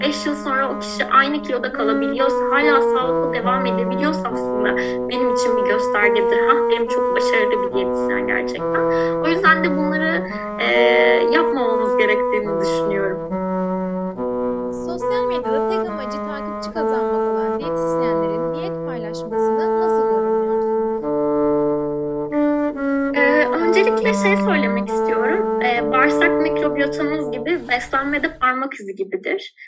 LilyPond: \new Staff \with { instrumentName = "bassoon" } { \time 4/4 \tempo 4 = 70 gis2 cis'8 b8 ais8 e8 | fis4 b,4 b4 ais4 | b4 b,4 e4 fis4 | gis8 ais4 b4 e4 fis8~ |
fis8 b,4 b8 a8 gis4 a8~ | a8 e2 a4.~ | a8 d4. d'8 cis'8 b8 a8 | g4 a4 d2 | }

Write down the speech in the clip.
5 yıl sonra o kişi aynı kiloda kalabiliyorsa, hala sağlıklı devam edebiliyorsa aslında benim için bir göstergedir. Ha, benim çok başarılı bir diyetisyen gerçekten. O yüzden de bunları e, yapmamamız gerektiğini düşünüyorum. Sosyal medyada tek amacı takipçi kazanmak olan diyetisyenlerin diyet paylaşmasını nasıl yorumluyorsunuz? Ee, öncelikle şey söylemek istiyorum. Ee, bağırsak mikrobiyotamız gibi beslenmede parmak izi gibidir.